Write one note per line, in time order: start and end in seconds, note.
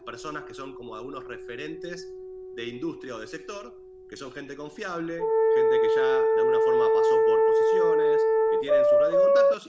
0.00 5.19 F#4
5.19 8.66 A4
8.67 9.11 D5
9.11 9.54 C#5